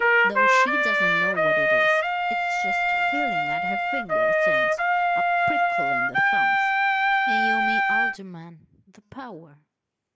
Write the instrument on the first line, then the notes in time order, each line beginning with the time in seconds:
trumpet
0.00 A#4
0.35 C5
0.66 D5
1.35 D#5
2.01 F5
4.08 D#5
4.77 F5
6.13 G5